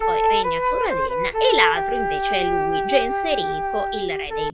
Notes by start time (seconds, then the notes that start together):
0.00 A4
0.43 B4
0.89 C5
1.08 B4
1.33 A4
1.74 G4
4.29 A4